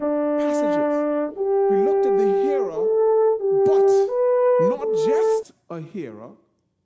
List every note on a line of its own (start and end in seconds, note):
0.00 1.34 D4
1.36 2.72 G4
2.73 3.39 A4
3.39 4.08 G4
4.08 4.76 B4
4.79 5.43 A4